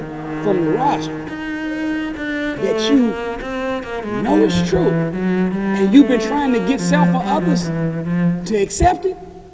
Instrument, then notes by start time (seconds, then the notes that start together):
cello
0.00 D#3
1.28 D#4
2.16 D4
2.57 A3
2.97 A#3
3.41 C4
3.83 A#3
4.03 G#3
4.27 G3
4.46 F3
4.71 E3
5.12 F#3
5.51 G3
5.97 A3
6.38 A#3
6.78 F3
7.22 G3
7.39 F3
7.63 E3
8.04 F3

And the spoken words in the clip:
from the roster that you know is true, and you've been trying to get self or others to accept it,